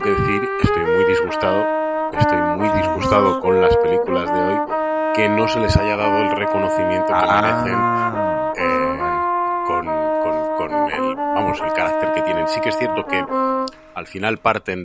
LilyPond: \new Staff \with { instrumentName = "trombone" } { \time 4/4 \tempo 4 = 140 g'4. gis'8 ais'4 dis'4~ | dis'4 d'4 dis'4 c'4 | ais4. c'8 d'4 dis'4~ | dis'2 d'4 dis'4~ |
dis'2 f'4 dis'4 | c'4 f'2 dis'4~ | dis'4 d'8 c'8 d'4 dis'4~ | dis'2~ dis'8 cis'8 c'4 | }